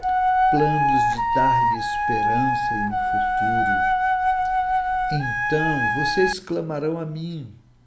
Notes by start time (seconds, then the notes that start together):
0.00 F#5
0.56 G#5
1.16 A#5
1.74 G#5
2.89 F#5
5.19 G#5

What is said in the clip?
planos de dar-lhe esperança e um futuro. Então vocês clamarão a mim,